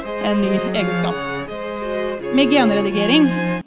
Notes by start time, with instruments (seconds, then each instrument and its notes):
0.00 cello G#3, viola G#4, violin C5 D#5
0.43 cello F#3
0.73 cello F3, violin C#5 F5
1.08 cello C#3, violin F#5
1.47 cello G#3, violin C5 D#5
1.81 viola F#4
2.19 cello C#3, viola F4, violin G#4 C#5
2.90 cello F3, violin C#5 G#5
3.24 viola D#4, violin C5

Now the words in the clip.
en ny egenskap. Med genredigering